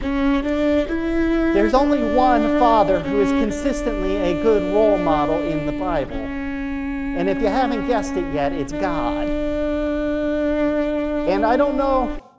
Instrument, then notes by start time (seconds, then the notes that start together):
viola
0.01 C#4
0.43 D4
0.87 E4
1.74 D4
3.04 C#4
3.48 D4
6.09 C#4
8.70 D4